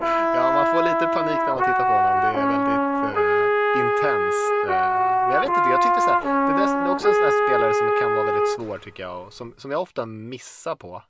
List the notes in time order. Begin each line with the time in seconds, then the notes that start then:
0.00 E4
1.59 F#4
2.34 C#4
3.15 G#4
4.68 F#4
5.46 F4
6.23 C#4
7.03 G#4